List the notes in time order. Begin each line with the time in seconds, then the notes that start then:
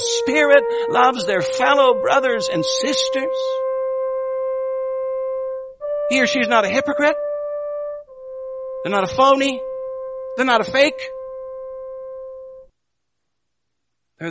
0.00 A#4
1.16 C5
5.80 D5
8.07 C5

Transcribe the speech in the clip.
Spirit, loves their fellow brothers and sisters. He or she is not a hypocrite. They're not a phony. They're not a fake. They're